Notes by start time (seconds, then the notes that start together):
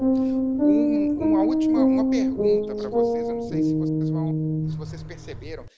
0.00 C4
0.58 D4
1.20 D#4
1.75 C4
2.37 G#3
2.92 A#3
3.50 D#3